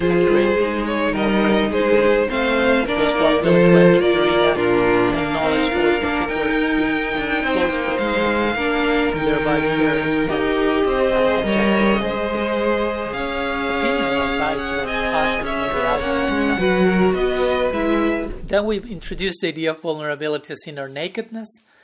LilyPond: <<
  \new Staff \with { instrumentName = "violin" } { \time 4/4 \tempo 4 = 105 c''4. cis''8 dis''4 c''4 | f''4 d''4 c''4 d''4 | ais'4 f''2 g''4~ | g''2 f''2 |
g''2 dis''2~ | dis''2. f''4~ | f''4. fis''8 gis''4 e''4 | fis''2 dis''4 e''4 | }
  \new Staff \with { instrumentName = "violin" } { \time 4/4 gis'2 ais'4 gis'4 | c''4 ais'4 a'4 ais'4 | f'4 ais'2.~ | ais'4 c''2 ais'4~ |
ais'2. c''4 | cis''4 c''2 cis''4~ | cis''2 dis''4 cis''4~ | cis''4 b'8 ais'8 b'2 | }
  \new Staff \with { instrumentName = "viola" } { \time 4/4 f'4 dis'2. | c'4 d'8 dis'8 f'2 | d'4. dis'8 f'8 d'8 dis'4~ | dis'2. d'4 |
dis'2 g'4. gis'8 | ais'4 gis'2.~ | gis'1 | cis'4 fis'2 e'4 | }
  \new Staff \with { instrumentName = "cello" } { \time 4/4 f8 g8 gis4 g4 gis4 | a4 ais4 f4 ais4 | ais,4 ais8 c'8 d'8 ais8 dis'4~ | dis'8 d'8 c'8 ais8 gis4 ais4 |
dis2 dis'4 c'4 | g4 gis2 cis'4~ | cis'2 c'4 cis'8 b8 | ais8 gis8 fis4 b4 gis4 | }
>>